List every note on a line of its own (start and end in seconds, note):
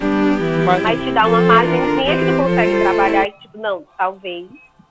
0.00 0.39 G3
0.00 0.77 B3
0.00 0.40 D4
0.00 1.21 G4
0.39 0.80 E3
0.39 1.21 E4
0.77 1.21 C3
0.77 1.59 C4
1.22 1.62 F3
1.22 2.04 F4
1.22 1.63 A4
1.61 1.83 E3
1.61 2.02 D4
1.61 2.04 A#4
1.85 2.04 D3
2.04 2.42 E3
2.04 2.45 C4
2.04 2.45 G4
2.04 3.25 C5
2.42 2.63 F3
2.42 3.04 F4
2.42 3.25 A4
2.65 2.85 G3
2.85 3.25 A3
3.04 3.24 E4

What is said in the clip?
Exato. Mas, Mas te dá uma margenzinha que tu consegue trabalhar e, tipo, não, talvez,